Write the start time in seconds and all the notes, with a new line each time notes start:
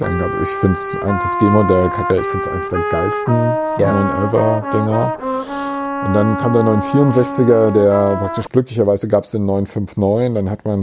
0.02 G4
1.07 F4
2.16 G4
2.73 G#4
3.27 D#4
3.83 C#4
4.35 D#4
4.62 C#4
4.91 D#4
5.19 C4
5.46 C#4
7.90 E4